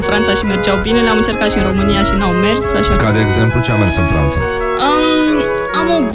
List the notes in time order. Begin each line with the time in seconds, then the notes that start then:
0.00 A#3 F#4 C#5 F#5
0.40 G#3 G#4 B4 F5
0.85 A#3 F#4 C#5 F#5
1.30 C4 D#4 G#4 G#5
1.51 F#5
1.75 C#4 E4 E5
1.98 A#4
2.17 G#3 G#4 C5 D#5
2.60 C#4 C#5 E5
3.06 D#4 F#4 B4 F#5
3.48 E4 G#5
3.73 D#4
3.93 C#4 C#5
4.16 B3
4.37 A#3 F#4 F#5
4.59 E5
4.81 B3 B4 D#5
5.25 E3 G#4 C#5
5.68 F#3 F#4 A#4
5.92 E4 G#4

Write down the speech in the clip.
Franța și mergeau bine, le-am încercat și în România și n-au mers, așa Ca că... de exemplu, ce a mers în Franța? Um, am o